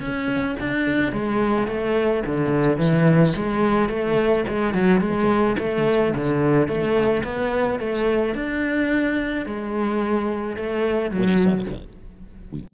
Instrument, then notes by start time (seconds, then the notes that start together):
cello
0.00 C#4
0.60 D4
1.12 G#3
1.67 A3
2.26 D3
2.77 E3
3.35 G#3
3.89 A3
4.48 G#3
4.73 F#3
5.00 G#3
5.58 A3
6.14 D3
6.67 A3
7.23 B3
7.79 A3
8.34 D4
9.45 G#3
10.56 A3
11.10 F#3